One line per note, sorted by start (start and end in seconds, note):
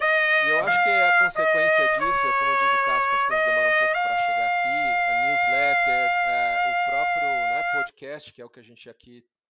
0.00 0.64 D#5
0.66 1.32 F5
1.35 1.99 D#5
1.99 3.30 C#5
3.30 3.94 D#5
3.94 7.89 F5